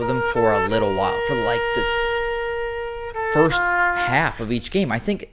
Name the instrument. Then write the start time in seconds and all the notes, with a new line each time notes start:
oboe
0.00 A#4
0.34 A4
0.69 A#4
3.14 A4
3.49 F4